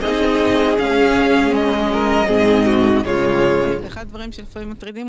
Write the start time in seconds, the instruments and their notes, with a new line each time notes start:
0.00 cello C4, viola D#4, violin G#4 D#5
0.77 viola C#4, cello C#4, violin F5
1.51 cello G#3, violin D#5
1.92 violin A#4
2.26 cello G#2, viola C4, violin G#4
2.65 violin F#4
3.05 cello C#3, viola G#3, violin F4 C#5